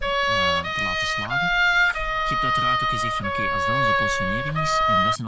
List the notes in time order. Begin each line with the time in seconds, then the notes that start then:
0.01 C#5
0.63 D#5
1.29 F5
1.94 D#5
3.23 C#5
4.54 D#5